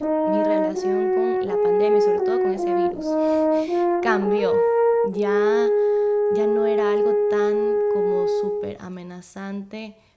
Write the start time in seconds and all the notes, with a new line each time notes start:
0.00 D#4
0.74 F#4
1.47 G#4
2.19 F#4
2.57 F4
2.95 D#4
3.67 F4
4.02 F#4
4.21 G#4
4.38 A#4
5.12 G#4